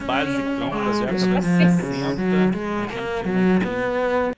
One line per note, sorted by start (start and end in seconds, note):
0.00 0.71 C#4
0.71 1.07 G#3
1.09 1.42 F#3
1.42 1.78 F3
1.82 2.17 C#3
2.17 2.53 F#3
2.53 2.89 G#3
2.89 3.25 A#3
3.25 3.61 F#3
3.63 4.33 B3